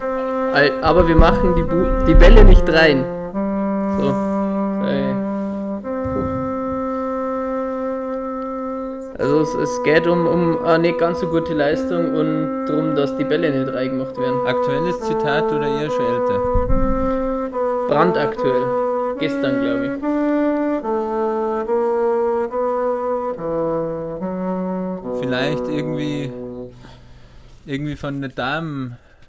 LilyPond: \new Staff \with { instrumentName = "bassoon" } { \time 4/4 \tempo 4 = 72 c'4 b4 c'4 f4 | g2. c'4~ | c'2. b4~ | b2 c'2~ |
c'4 b4 a4 b4 | c'4 b8 a8 b4 cis'4 | d'4 a4 ais4 b4 | e4 fis4 b,2 | }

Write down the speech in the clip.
Aber wir machen die, Bu die Bälle nicht rein. So. Puh. Also es, es geht um, um eine nicht ganz so gute Leistung und darum, dass die Bälle nicht reingemacht werden. Aktuelles Zitat oder eher schon älter? Brandaktuell. Gestern, glaube ich. Vielleicht irgendwie irgendwie von der Damen